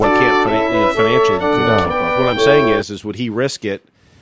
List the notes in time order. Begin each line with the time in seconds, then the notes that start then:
0.00 D4 F#4 A4 D5
0.46 C#4 E4 E5
0.70 B4
0.94 A3 A4 C#5
1.39 D4 D5 F#5
1.61 C#4
1.86 B3 B4 G5
2.34 A3 E4 C#5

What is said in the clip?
What, you can't, finan- you know, financially you couldn't no. keep both. What I'm saying is, is would he risk it